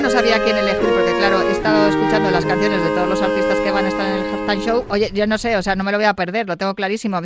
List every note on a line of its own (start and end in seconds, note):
0.00 0.81 G#3
0.00 0.80 G#4
0.00 0.80 C5
0.00 0.80 D#5
0.80 1.62 A#3
0.80 1.60 F4
0.80 1.25 A#4
0.80 1.60 C#5
1.27 1.62 G#4
1.60 2.42 D#3
1.60 4.80 D#4
1.60 2.42 G4
1.60 2.43 A#4
2.42 4.82 G#3
2.42 4.83 G#4
2.42 4.83 C5